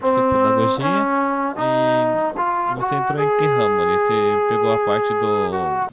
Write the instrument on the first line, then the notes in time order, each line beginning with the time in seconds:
trombone
0.01 C4
0.80 C#4
1.55 D#4
2.37 F4
2.80 F#4
3.17 G#4
5.52 F#4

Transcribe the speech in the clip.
psicopedagogia e, e você entrou em que ramo ali? Você pegou a parte do,